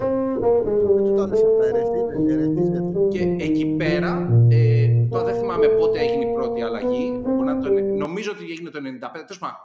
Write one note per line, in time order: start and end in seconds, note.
0.00 0.40 C4
0.42 0.63 A#3
0.65 0.84 G#3
0.84 1.26 G3
1.30 1.71 A3
1.71 2.13 A#3
2.15 2.55 D#3
2.55 2.93 F3
2.93 3.15 G3
3.19 3.39 F3
3.39 3.82 D#3
3.85 4.27 F3
4.27 5.11 A#2
5.11 5.54 A#3
5.55 5.97 A3
5.97 6.81 A#3
6.81 7.23 B3
7.24 7.65 C4
7.65 8.05 G3